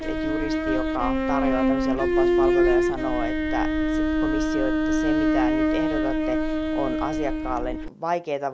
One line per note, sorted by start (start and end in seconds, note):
0.00 0.98 D#4
0.98 1.97 C4
1.98 2.95 F4
2.95 7.87 D#4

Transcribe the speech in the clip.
et juristi, joka tarjoaa tämmöisiä loppauspalveluja, sanoo, että komissio, että se mitä nyt ehdotatte on asiakkaalle vaikeaa,